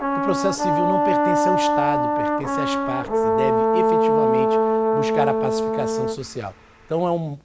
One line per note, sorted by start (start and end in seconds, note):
0.00 0.57 C#4
0.57 2.43 D4
2.45 3.06 C#4
3.08 6.18 A3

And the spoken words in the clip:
que o processo civil não pertence ao Estado, pertence às partes e deve efetivamente buscar a pacificação social. Então é um